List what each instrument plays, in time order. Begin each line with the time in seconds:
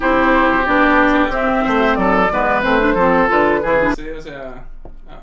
0.00 bassoon C4, clarinet E4, oboe G4, flute C5
0.65 bassoon B3, clarinet D4, flute D5
1.29 clarinet C4, bassoon C4, flute E5
1.64 bassoon A3, oboe C5
1.94 bassoon F#3, oboe A4, flute D5
2.31 bassoon G#3, clarinet B3, oboe B4
2.62 bassoon A3, clarinet C4, flute C5
2.79 clarinet D4
2.94 bassoon F3, clarinet C4, oboe A4
3.28 bassoon D3, clarinet F4, flute B4
3.62 bassoon E3, clarinet E4, oboe G#4
3.80 clarinet D4